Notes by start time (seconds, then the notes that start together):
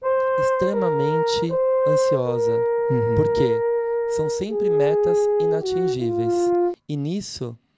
0.02 C5
0.73 A#4
1.49 C5
2.25 A#4
4.48 G#4
5.60 F#4
6.00 F4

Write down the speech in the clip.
extremamente ansiosa. Uhum. Por quê? São sempre metas inatingíveis. E nisso,